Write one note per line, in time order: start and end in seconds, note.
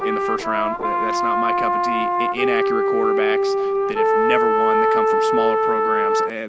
0.00 0.39 G4
0.40 0.80 E4
0.81 2.36 F4
2.36 3.94 G4
3.94 6.30 A4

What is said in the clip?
in, the first round. That's not my cup of tea. Inaccurate quarterbacks that have never won, that come from smaller programs, eh,